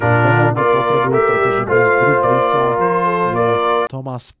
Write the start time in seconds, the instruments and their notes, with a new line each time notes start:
0.00 tuba A#2, trombone D4, horn F4, trumpet A#4
0.55 tuba A#3, trombone F4, horn A#4, trumpet D5
1.09 tuba A3, trombone G4, trumpet E5
1.37 tuba G3
1.67 tuba A3, trombone F4, horn C5, trumpet F5
2.22 tuba A#3, trumpet D5
2.51 horn A#4
2.77 tuba F3, trumpet C5
3.04 horn A4
3.32 tuba A#3, horn A#4, trumpet D5